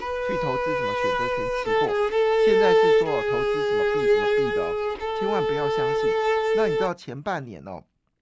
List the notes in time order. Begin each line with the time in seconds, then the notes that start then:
0.00 B4
1.65 A4
1.87 G#4
2.11 A4
3.06 G#4
5.00 A4